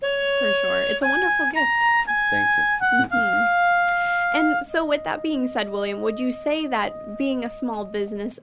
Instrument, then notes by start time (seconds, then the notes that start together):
clarinet
0.01 C#5
1.01 G#5
1.54 A#5
2.06 G#5
2.80 F#5
3.10 F5
4.63 D#5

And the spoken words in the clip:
For sure, it's a wonderful gift. Thank you. Mm-hmm. And so, with that being said, William, would you say that being a small business